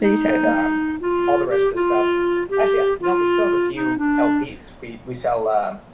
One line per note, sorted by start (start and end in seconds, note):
0.00 0.98 D#4
0.99 1.48 F4
1.48 1.72 G4
1.73 2.47 F4
2.49 2.98 G4
3.00 3.73 F4
3.73 3.96 D#4
3.96 4.45 D4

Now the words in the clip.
Yeti but, um, all the rest of the stuff. Actually, no, we still have a few LPs. We we sell uh,